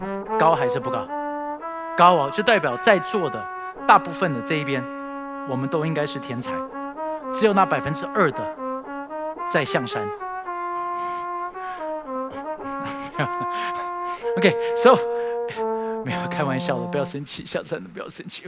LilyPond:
\new Staff \with { instrumentName = "trombone" } { \time 4/4 \tempo 4 = 112 g8 a8 b8 c'8 d'4 e'4~ | e'4 fis'2 cis'4~ | cis'1 | c'8 cis'8 dis'8 c'8 cis'4. dis'8 |
c'8 cis'8 dis'8 f'8 g'8 gis'8 fis'8 f'8~ | f'4. fis'8 dis'8 c'8 cis'16 dis'16 cis'8~ | cis'8 f'2 ais4.~ | ais4 a4 f2 | }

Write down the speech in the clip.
高还是不高？高哦，就代表在座的大部分的这一边，我们都应该是天才，只有那百分之二的在象山。OK，so 没有开玩笑的，不要生气，象山的不要生气。